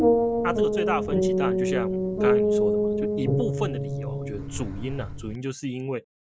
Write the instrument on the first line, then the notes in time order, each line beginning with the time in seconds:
tuba
0.00 A#3
0.54 G#3
1.11 F#3
2.17 G#3
3.26 C#3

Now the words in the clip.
那这个最大的分歧，当然就像刚才你说的嘛，就一部分的理由，我觉得主因呢、啊，主因就是因为